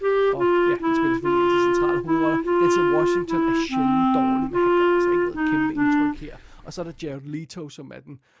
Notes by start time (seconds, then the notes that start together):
0.00 G4
0.36 F4
0.79 E4
1.21 F4
2.03 E4
2.43 F4
3.25 E4
3.68 C4
4.50 F4
5.32 D#4
5.73 D4